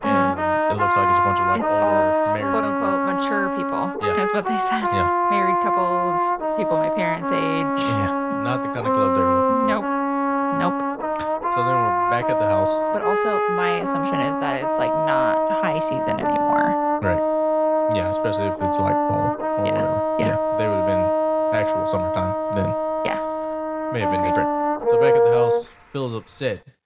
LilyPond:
\new Staff \with { instrumentName = "trombone" } { \time 4/4 \tempo 4 = 75 cis'8 dis'8 f'4 dis'4 cis'4~ | cis'4 gis'8 fis'8 f'2 | dis'4 cis'2 c'4~ | c'16 cis'4. dis'8 f'4 dis'8.~ |
dis'16 gis'4 cis'4 dis'4.~ dis'16~ | dis'16 d'4 dis'2 d'8.~ | d'16 dis'2.~ dis'8.~ | dis'2 d'4 ais4 | }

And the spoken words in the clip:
Mhm. And it looks like it's a bunch of like It's older married quote people. unquote mature people. Yeah. is what they said. Yeah. married couples, people my parents' age. Yeah. Not the kind of club they were looking for. Nope, nope. So then we're back at the house. But also, my assumption is that it's like not high season anymore. Right. Yeah, especially if it's like fall or Yeah. whatever. Yeah. They would have been actual summertime then. Yeah. May have been Agreed. different. So back at the house, Phil's upset